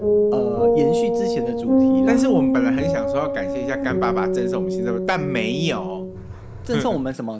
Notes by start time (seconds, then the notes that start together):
0.00 G#3
0.56 A#3
1.66 C4
2.78 C#4
3.89 F#3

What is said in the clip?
呃，延续之前的主题了。但是我们本来很想说要感谢一下干爸爸赠送我们新设备，但没有赠送我们什么？